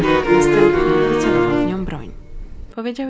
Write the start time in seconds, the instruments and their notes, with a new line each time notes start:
0.00 cello D#3, viola D#4, violin F#4 B4
0.22 cello D3, violin F4 A#4, viola F4
0.51 violin G#4
0.73 cello D#3, viola A#3, violin F#4
0.99 violin D#4
1.21 cello A#2, violin F4
1.48 violin D4